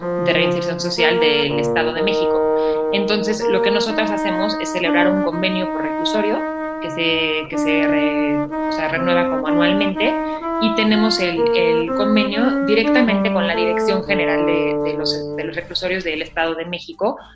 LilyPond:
\new Staff \with { instrumentName = "bassoon" } { \time 4/4 \tempo 4 = 124 f2 ais4 ais,4 | dis2. ais4 | dis'2 d'4 dis'4~ | dis'2.~ dis'8 d'8~ |
d'4. dis'4 c'4 d'8~ | d'8 dis'4 e'4 f'4 ais8~ | ais8 c'4 cis'4 d'8 g4 | a4 d2. | }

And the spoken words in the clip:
de reinserción social del Estado de México. Entonces, lo que nosotras hacemos es celebrar un convenio por reclusorio que se, que se renueva como anualmente y tenemos el, convenio directamente con la Dirección General de, los, de los Reclusorios del Estado de México